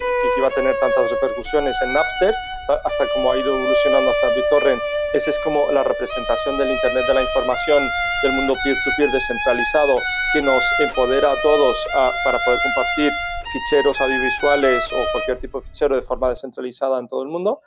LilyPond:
\new Staff \with { instrumentName = "violin" } { \time 4/4 \tempo 4 = 125 b'4 cis''2 fis''4~ | fis''2 d''2~ | d''1~ | d''8. dis''2. f''16~ |
f''4.~ f''16 fis''4 gis''4~ gis''16~ | gis''8. fis''4 f''4 dis''4~ dis''16~ | dis''8. f''2.~ f''16 | ais''4 gis''4 fis''8 e''8 dis''4 | }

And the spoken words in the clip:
que iba a tener tantas repercusiones en Napster, hasta como ha ido evolucionando hasta BitTorrent. Esa es como la representación del Internet de la Información, del mundo peer-to-peer -peer descentralizado, que nos empodera a todos para poder compartir ficheros audiovisuales o cualquier tipo de fichero de forma descentralizada en todo el mundo.